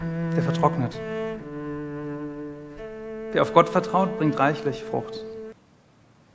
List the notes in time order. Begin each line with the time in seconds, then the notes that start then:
0.00 E3
0.93 A3
1.39 D3
2.77 A3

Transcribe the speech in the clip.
der vertrocknet. Wer auf Gott vertraut, bringt reichlich Frucht.